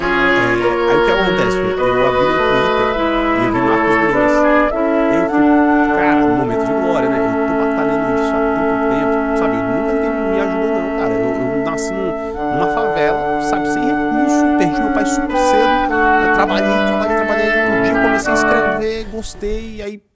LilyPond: <<
  \new Staff \with { instrumentName = "flute" } { \time 4/4 \tempo 4 = 102 cis''2. dis''4~ | dis''4 e''4 cis''4 d''4 | e''4 fis''2 e''4~ | e''1~ |
e''1~ | e''4 fis''2.~ | fis''2 g''4 fis''4 | e''2. d''4 | }
  \new Staff \with { instrumentName = "oboe" } { \time 4/4 gis'4 ais'2 b'4~ | b'2 a'4. gis'8 | a'1~ | a'1~ |
a'1~ | a'1~ | a'2 b'4 fis'4 | b'4 a'4. g'8 fis'4 | }
  \new Staff \with { instrumentName = "clarinet" } { \time 4/4 f'2 fis'2~ | fis'4 e'2 d'4 | e'4 d'2 cis'4~ | cis'1~ |
cis'1~ | cis'4 d'2.~ | d'1~ | d'2 cis'4 a4 | }
  \new Staff \with { instrumentName = "bassoon" } { \time 4/4 cis'4 ais4 fis4 b4 | a4 gis4 a4 b4 | cis'4 d'4 d4 a4~ | a1~ |
a1~ | a4 d2. | d'4 cis'4 b4 a4 | g4 a4 a,4 d4 | }
>>